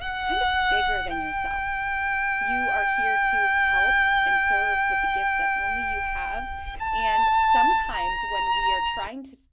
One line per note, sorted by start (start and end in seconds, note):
0.00 1.10 F#5
1.10 6.76 G5
6.79 7.92 A5
7.92 9.05 A#5